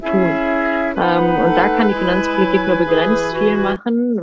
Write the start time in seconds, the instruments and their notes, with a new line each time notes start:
0.00 bassoon C#4, clarinet E4, oboe G#4, flute E5
0.94 bassoon B3, clarinet D#4, oboe B4, flute F#5
1.43 bassoon A3
1.88 bassoon G#3, clarinet E4, flute G#5
2.39 bassoon F#3
2.84 bassoon E3, clarinet G#4
3.31 clarinet F#4